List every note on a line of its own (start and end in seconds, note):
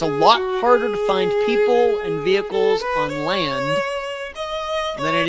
0.00 0.31 G#4
0.34 0.65 F#4
0.65 2.50 G#4
2.51 2.81 A4
2.81 3.09 B4
3.09 4.33 C#5
4.35 4.97 D#5
4.98 5.26 C#5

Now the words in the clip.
a lot harder to find people and vehicles on land than it